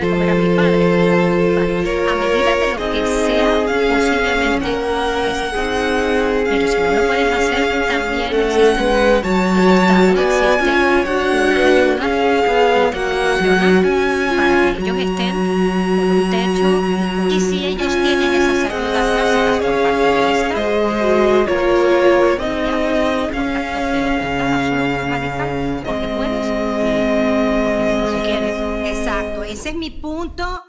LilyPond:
<<
  \new Staff \with { instrumentName = "violin" } { \time 4/4 \tempo 4 = 65 c''2 cis''4 dis''4 | f''4 fis''2 f''4~ | f''4 fis''4 a''4 gis''4 | fis''4 f''4 fis''4 gis''4 |
ais''2.~ ais''16 gis''8.~ | gis''16 fis''4 f''4 dis''4 cis''8.~ | cis''16 dis''4 f''2~ f''8. | dis''1 | }
  \new Staff \with { instrumentName = "violin" } { \time 4/4 a'2 ais'4 gis'4~ | gis'4 ais'4 gis'2~ | gis'4 a'8 b'8 cis''4 d''8 cis''8~ | cis''8 b'8 cis''2.~ |
cis''1~ | cis''16 dis''4 cis''4 c''4 ais'8.~ | ais'16 gis'2.~ gis'8.~ | gis'1 | }
  \new Staff \with { instrumentName = "viola" } { \time 4/4 f'2. dis'4 | cis'2 dis'4 cis'4~ | cis'2 fis'4. f'8 | fis'4 gis'4 fis'4. f'8 |
fis'2.~ fis'16 f'8.~ | f'16 gis'2~ gis'8 fis'8 f'8.~ | f'16 dis'4 cis'2~ cis'8. | c'1 | }
  \new Staff \with { instrumentName = "cello" } { \time 4/4 f2 ais4 c'4 | cis'4 ais4 c'4 cis'4~ | cis'4 a8 gis8 fis4 b8 cis'8 | d'4 cis'8 b8 ais8 fis8 cis'4 |
fis2.~ fis16 cis'8.~ | cis'16 c'4 cis'4 gis4 ais8.~ | ais16 c'4 cis'4 cis4.~ cis16 | gis1 | }
>>